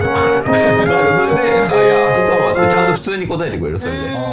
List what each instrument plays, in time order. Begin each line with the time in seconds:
0.00 tuba A#3, trombone C#4, horn A#4, trumpet F#5
0.43 tuba C4, trombone D#4, horn G#4, trumpet D#5
0.85 tuba C#4, trombone C#4, trumpet F5
1.27 tuba A#3, horn A#4, trumpet F#5
1.49 trumpet F5
1.68 tuba G#3, trombone G#4, horn C5, trumpet D#5
2.15 tuba F#3
2.54 tuba F3, trombone A4, trumpet F5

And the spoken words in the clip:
なんかそれで「あいや明日は」ってちゃんと普通に答えてくれるそれで。